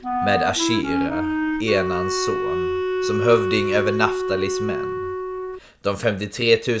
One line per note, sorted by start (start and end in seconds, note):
0.00 0.55 B3
0.55 0.82 E4
0.82 1.08 C#4
1.08 1.63 D#4
1.64 5.59 F#4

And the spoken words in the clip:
med Ashira, Enans son, som hövding över Naftalis män. De 53